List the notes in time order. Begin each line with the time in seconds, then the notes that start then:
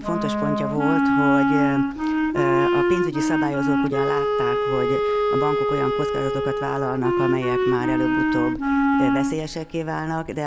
0.00 G#3
0.76 C#4
1.95 D#4
2.33 F4
3.11 D#4
3.49 C#4
3.90 G#4
7.01 F4
7.38 F#4
7.78 D#4
8.56 C#4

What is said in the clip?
fontos pontja volt, hogy a pénzügyi szabályozók ugyan látták, hogy a bankok olyan kockázatokat vállalnak, amelyek már előbb-utóbb veszélyesekké válnak, de